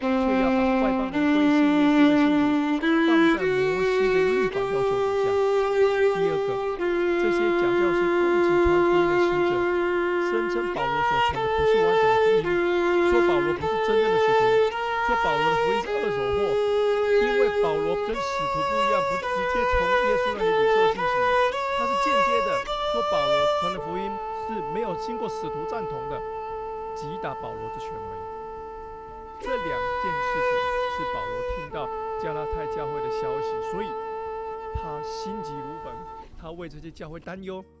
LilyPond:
\new Staff \with { instrumentName = "violin" } { \time 4/4 \tempo 4 = 53 c'4 d'4. e'8 fis'4 | g'2 f'2~ | f'4. ais'8 a'4 f'4 | a'4 ais'4 gis'2 |
cis''4 b'4 a'8 b'8 cis''4 | d''4 a'2.~ | a'2 b'2 | a'1 | }